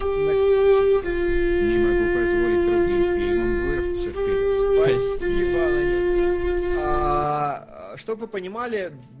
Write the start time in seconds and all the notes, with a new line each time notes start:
0.00 G4
1.03 F4
4.14 G4
5.20 F4